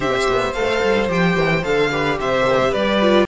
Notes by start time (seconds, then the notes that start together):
0.00 C4 G4 C5 E5
0.29 B3
0.53 A3 A4 F5
0.83 G3
1.08 F3 G4 G5
1.36 E3
1.63 D3 A4 F5
1.91 G4 B4
2.19 C3 C5 E5
2.71 G3 B4 D5
3.01 F4